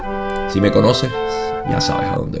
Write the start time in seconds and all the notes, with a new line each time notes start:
0.00 G3 G4 B4 G5
0.54 C4 C5 E5
1.08 A3 A4 F#5
1.63 B3 D4 B4 G5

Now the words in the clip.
Si me conoces Ya sabes a dónde